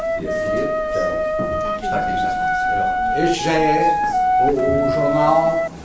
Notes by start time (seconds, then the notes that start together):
0.00 E5
0.24 D#5
1.79 F#5
3.36 G#5
4.11 F#5
4.55 E5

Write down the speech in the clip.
E a seguir, então, está aqui já. Este já é o, o jornal.